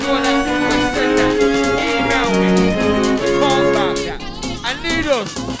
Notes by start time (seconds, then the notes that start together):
0.00 A#3 C#4 C#5 F#5
0.44 B3 D4 B4
0.93 C4 D#4 G#4
1.36 C#4 F5
1.82 A#3 A#4
2.27 F#3 D#5
2.73 G#3 C4 G#4
2.96 F#4
3.19 C#3 G#3 F4 C#5